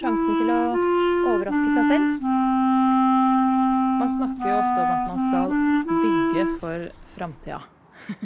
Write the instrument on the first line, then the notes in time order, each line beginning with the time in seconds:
clarinet
0.00 E4
0.70 F4
1.48 D4
2.19 C4
4.37 B3
5.12 C4
5.46 D4
5.84 E4